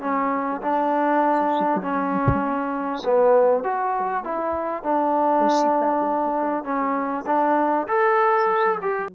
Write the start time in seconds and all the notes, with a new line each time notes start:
0.00 C#4
0.61 D4
1.81 C#4
3.04 B3
3.63 F#4
4.23 E4
4.83 D4
6.64 C#4
7.26 D4
7.87 A4
8.81 G4